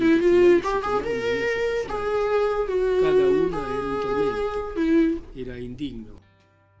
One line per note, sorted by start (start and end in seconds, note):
0.00 0.19 E4
0.19 0.61 F4
0.63 0.82 G4
0.82 1.03 G#4
1.04 1.86 A#4
1.88 2.67 G#4
2.67 3.50 F#4
3.52 4.76 G#4
4.76 5.17 E4